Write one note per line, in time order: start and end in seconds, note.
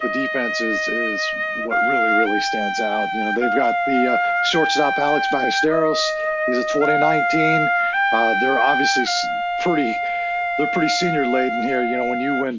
0.00 1.69 D#5
1.70 2.25 F5
2.25 3.39 G5
3.40 4.53 F5
4.53 5.66 G5
5.69 6.80 D#5
6.80 7.92 F5
7.92 9.06 G5
9.06 12.45 F5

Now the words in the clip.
the defense is is what really really stands out. You know, they've got the uh, shortstop Alex Ballesteros. He's a 2019. Uh, they're obviously pretty they're pretty senior laden here. You know, when you win